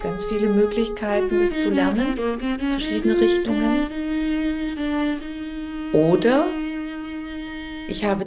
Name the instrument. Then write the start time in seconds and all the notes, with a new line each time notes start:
viola
0.00 G#4
1.09 F#4
1.29 F4
1.51 D#4
1.71 C#4
1.97 C4
2.17 A#3
2.40 C4
2.59 C#4
2.80 D#4
3.02 F4
3.48 D4
3.90 D#4
4.76 D4
5.21 D#4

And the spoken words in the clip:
ganz viele Möglichkeiten, das zu lernen, verschiedene Richtungen. Oder ich habe